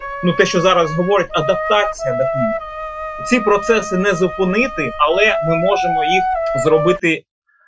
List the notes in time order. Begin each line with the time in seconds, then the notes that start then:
0.00 C#5
1.29 D#5
1.98 E5
2.59 D#5
5.06 E5
5.70 F#5
6.34 E5
6.65 D5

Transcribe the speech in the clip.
ну те, що зараз говорять, адаптація до клімату. Ці процеси не зупинити, але ми можемо їх зробити